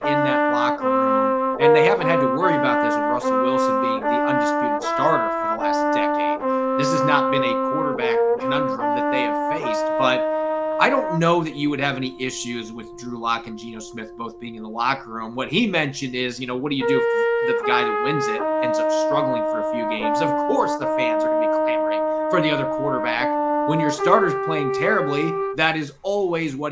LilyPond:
\new Staff \with { instrumentName = "trombone" } { \time 4/4 \tempo 4 = 75 d'4 c'4 ais8 c'8 d'4 | c'4 d'4 e'4 d'4 | c'2 ais8 c'8 d'4 | dis'2 f'2~ |
f'1~ | f'4 ais'4 gis'4 dis'4~ | dis'4 d'4 dis'2~ | dis'4 d'4 g'2 | }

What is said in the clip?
in that locker room. And they haven't had to worry about this with Russell Wilson being the undisputed starter for the last decade. This has not been a quarterback conundrum that they have faced, but I don't know that you would have any issues with Drew Lock and Geno Smith both being in the locker room. What he mentioned is, you know, what do you do if the, the guy that wins it ends up struggling for a few games? Of course, the fans are going to be clamoring for the other quarterback. When your starter's playing terribly, that is always what